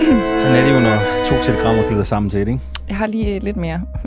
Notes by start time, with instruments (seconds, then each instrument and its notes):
0.00 cello A3, viola E4, violin C5 F#5
0.97 cello B3, viola D#4, violin B4
1.53 violin A4